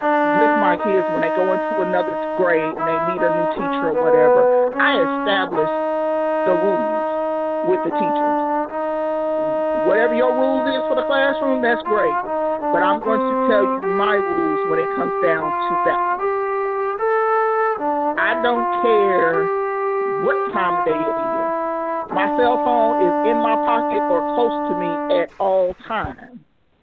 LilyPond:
\new Staff \with { instrumentName = "trombone" } { \time 4/4 \tempo 4 = 76 d'4 dis'2~ dis'8 e'8 | dis'8 cis'8 b4 cis'4 dis'4~ | dis'2 d'4 dis'4~ | dis'2. f'8 dis'8 |
d'8 c'4 g'2 f'8~ | f'8 g'4 a'4 d'8 e'8 f'8~ | f'8 g'4. f'8 e'4. | d'1 | }